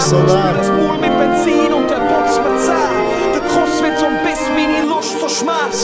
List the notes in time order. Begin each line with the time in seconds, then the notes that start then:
0.00 D3 A3 F#4 D5
0.48 G3 A#3 G4
0.99 A3 C4 F4 F5
1.46 A#3 D5
1.71 C4 D#5
1.95 B3 D4 G4 F5
2.42 C4 D#5
2.90 G#4 C5
3.15 G4
3.40 D4 F4 A#4 F5
3.87 D#4 G5
4.35 C4 C5 G#5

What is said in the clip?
So leer. Spüre das Maul mit Benzin und dann putzt mir die Zähne. Der Kuss wird zum Biss, meine Lust so Schmerz.